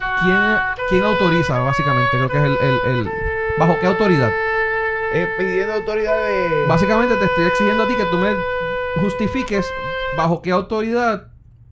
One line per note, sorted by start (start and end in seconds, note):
0.00 0.76 F#4
0.77 1.53 B4
1.54 2.28 C#5
2.28 3.04 B4
3.04 6.06 A4
6.06 9.48 B4
9.52 10.25 C5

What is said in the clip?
quién, quién autoriza, básicamente. Creo que es el... el, el- ¿Bajo qué autoridad? Eh, pidiendo autoridad de... Básicamente te estoy exigiendo a ti que tú me justifiques bajo qué autoridad